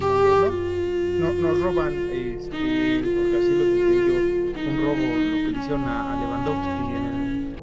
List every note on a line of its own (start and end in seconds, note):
0.00 0.49 G4
0.49 2.51 F4
2.52 3.02 D#4
3.03 4.54 F4
4.55 5.53 D#4
5.53 7.55 C#4